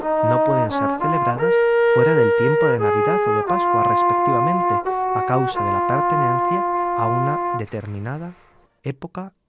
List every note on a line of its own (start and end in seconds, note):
0.00 0.69 D#4
0.69 0.99 C#4
0.99 1.34 F4
1.38 2.78 A#4
2.78 3.46 G#4
3.46 4.85 F4
4.85 5.54 F#4
5.55 7.64 F4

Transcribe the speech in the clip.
no pueden ser celebradas fuera del tiempo de Navidad o de Pascua, respectivamente, a causa de la pertenencia a una determinada época